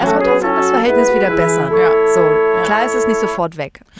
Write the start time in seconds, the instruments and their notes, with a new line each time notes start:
0.00 tuba F#3, trombone A3, horn C#4, trumpet F#4
0.19 trombone B3, trumpet G#4
0.41 trombone C#4, horn F#4, trumpet A4
0.84 tuba G#3, trombone B3, horn E4, trumpet B4
1.08 horn F#4
1.28 tuba E3, trombone E4, horn G#4
1.68 tuba A3, horn A4, trumpet C#5